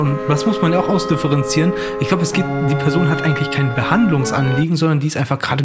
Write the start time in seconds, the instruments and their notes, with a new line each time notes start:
0.00 double bass G#3, trombone C4, horn G#4, oboe D#5
2.32 double bass C#3, trombone C#4, oboe F5
3.73 double bass C#4
4.18 double bass A3, horn A4, oboe F#5
4.41 double bass G#3, horn B4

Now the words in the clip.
Und das muss man ja auch ausdifferenzieren. Ich glaube, es geht, die Person hat eigentlich kein Behandlungsanliegen, sondern die ist einfach gerade